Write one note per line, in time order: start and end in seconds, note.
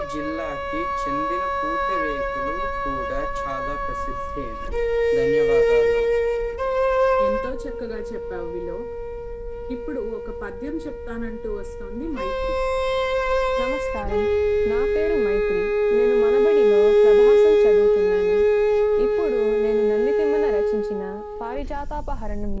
0.00 4.69 C#5
4.71 6.58 A#4
6.58 7.51 C5
7.51 12.16 A#4
12.16 14.04 C5
14.08 21.58 G#4